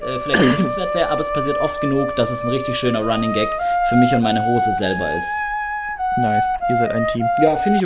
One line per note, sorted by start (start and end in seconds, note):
0.00 3.00 D5
3.00 3.58 D#5
3.58 4.18 F5
4.20 4.80 F#5
4.81 5.97 G#5
5.97 6.57 F#5
6.60 6.85 F5
6.85 7.15 D#5
7.19 7.49 F5
7.53 7.80 F#5